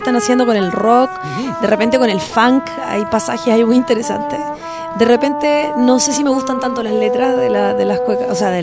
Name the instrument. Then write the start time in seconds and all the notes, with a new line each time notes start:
trombone
0.00 G#4
0.58 F#4
1.44 E4
1.71 D#4
2.31 E4
4.00 D4
4.58 E4
5.13 D4
6.29 C4
6.85 B3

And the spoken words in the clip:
están haciendo con el rock, de repente con el funk, hay pasajes ahí muy interesantes. De repente, no sé si me gustan tanto las letras de, la, de las cuecas, o sea, de